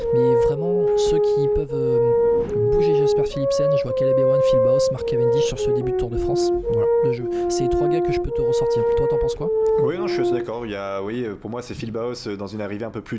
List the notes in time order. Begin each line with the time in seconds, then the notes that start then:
0.00 A#4
0.54 G#4
1.68 A#4
2.46 G#4
3.30 C#5
3.86 C5
4.97 A#4
5.55 G#4
5.80 F#4
6.10 F4
6.63 A#4
7.18 F4
8.27 A#4
9.38 A4
9.94 F4